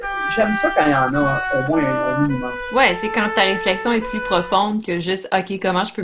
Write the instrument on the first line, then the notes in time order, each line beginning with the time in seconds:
oboe
0.01 G4
1.12 F#4
1.71 D4
2.29 B4
2.86 A4
4.00 B4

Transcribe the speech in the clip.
j'aime ça quand il y en a au moins au minimum. Ouais, tu sais, quand ta réflexion est plus profonde que juste, OK, comment je peux